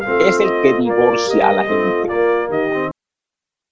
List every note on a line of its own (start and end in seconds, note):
0.00 0.87 A3
0.00 0.83 C4
0.00 1.29 F4
0.00 0.41 F5
0.43 0.84 D#5
0.83 1.65 A#3
0.83 1.25 A#3
0.83 1.29 D5
1.25 1.66 G3
1.25 1.69 G4
1.25 2.08 D#5
1.66 2.08 A3
1.66 2.07 C4
1.66 2.49 F4
2.08 2.70 A#3
2.08 2.49 A#3
2.08 2.49 D5
2.49 2.90 D#3
2.49 2.90 G4
2.49 2.91 D#5
2.73 2.91 C4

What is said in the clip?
es el que divorcia a la gente.